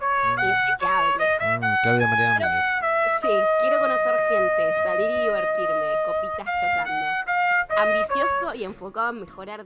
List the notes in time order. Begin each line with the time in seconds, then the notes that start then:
0.00 C#5
0.37 F#5
0.79 C#5
1.18 D#5
1.39 E5
1.61 F#5
1.99 G#5
2.42 F#5
2.81 E5
3.22 D#5
6.45 F5
6.85 F#5
7.26 F5
7.69 D#5
8.09 C#5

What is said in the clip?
Mm, Inchequeable. mm, Claudia María Domínguez. Sí, quiero conocer gente, salir y divertirme, copitas chocando. Ambicioso y enfocado en mejorar